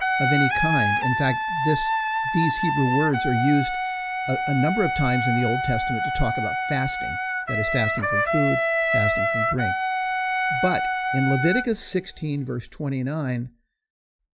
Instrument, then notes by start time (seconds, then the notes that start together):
trumpet
0.00 F#5
0.50 G#5
1.01 A5
3.13 F#5
7.46 E5
8.01 D5
8.26 E5
9.58 F#5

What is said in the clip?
of any kind. In fact, this, these Hebrew words are used a, a number of times in the Old Testament to talk about fasting that is, fasting from food, fasting from drink. But in Leviticus 16, verse 29,